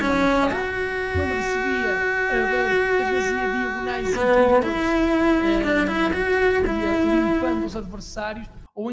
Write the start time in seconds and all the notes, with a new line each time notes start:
0.00 C#4
0.51 F#4
4.15 B3
4.62 E4
5.63 D4
5.87 E4
6.13 F#4
6.66 E4